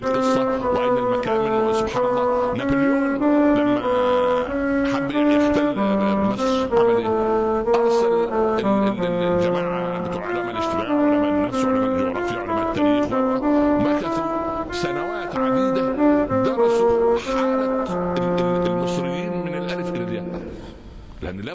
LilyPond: \new Staff \with { instrumentName = "bassoon" } { \time 4/4 \tempo 4 = 94 c'4 b4 a4 b4 | cis'4 d'4 b4 cis'4 | d'4 g4 c'8 ais8 a4 | ais4 a8 g8 f2 |
f'8 e'8 d'4 c'4 f'8 e'8 | d'8 c'8 d'4 e'4 f'4 | c'4 d'8 c'8 ais4 c'4 | f1 | }